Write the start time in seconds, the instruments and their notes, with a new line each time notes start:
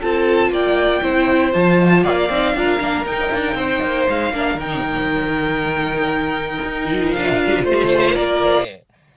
0.00 cello C4, viola F4, violin A4 A5
0.49 cello A#3, violin D5 G5
1.02 cello C4, viola E4, violin C5
1.52 cello F3, viola F4, violin A5
2.03 cello A#3, violin D5 F5
2.29 cello C4, viola D#4
2.54 cello D4, viola F4, violin A#4
2.79 cello A#3, viola D4
3.05 cello D#4, viola D#4, violin G5
3.33 cello D4
3.54 cello C4, violin C5
3.82 cello A#3
4.08 cello G#3, violin F5
4.32 cello A#3, viola D4, violin A#4
4.54 cello D#3, viola D#4, violin G5
6.63 cello D#4
7.12 cello D4, viola F4, violin F5
7.63 cello A3, violin C5
8.13 cello A#3, violin A#4 D5